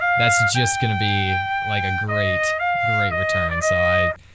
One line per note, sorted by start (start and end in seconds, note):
0.00 0.52 F5
0.54 2.08 G5
2.08 2.59 D#5
2.59 3.11 F5
3.11 3.49 D#5
3.50 3.61 D5
3.61 4.12 D#5